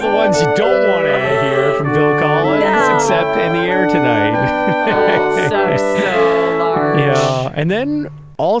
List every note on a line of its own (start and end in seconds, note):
0.00 0.32 B3
0.00 0.59 D4
0.00 1.22 D5
0.00 0.31 G5
0.32 0.61 A3
0.32 0.63 F#5
0.59 1.23 G3
0.59 1.21 B4
0.59 1.84 E5
1.22 1.84 A3
1.22 1.53 A4
1.22 1.84 C#5
1.53 1.84 G4
1.84 2.45 D3
1.84 2.46 F#4
1.84 4.29 A4
1.84 2.43 D5
2.43 2.75 C#4
2.43 2.74 E4
2.43 3.05 E5
2.74 3.07 B3
2.74 3.05 D4
3.06 3.68 C#4
3.06 3.66 E4
3.06 3.68 G5
3.66 6.11 D4
3.66 4.30 D4
3.66 4.30 F#5
4.29 4.92 B3
4.29 4.90 B4
4.29 4.89 G5
4.89 5.52 A3
4.89 5.51 F#4
4.89 5.50 F#5
5.52 6.13 G3
5.52 6.10 B4
5.52 6.74 E5
6.10 6.74 A3
6.10 6.72 C#4
6.10 7.33 A4
6.72 7.35 D3
6.72 7.33 F#4
6.72 7.35 D5